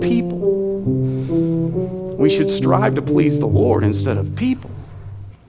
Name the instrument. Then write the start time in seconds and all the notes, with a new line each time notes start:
tuba
0.00 F3
0.40 G3
0.85 C3
1.28 E3
1.74 F#3
2.18 G3
2.59 C3
3.06 D3
3.48 G2